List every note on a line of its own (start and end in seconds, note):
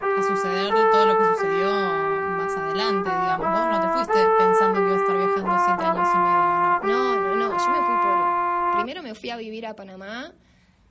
0.01 0.69 G4
0.69 1.37 A4
1.37 3.05 G4
3.05 3.39 F#4
3.41 4.08 E4
4.08 4.74 A4
4.74 5.42 G4
5.46 5.78 F4
5.78 5.95 E4
5.95 6.81 F4
6.82 7.50 G4
7.50 8.85 F4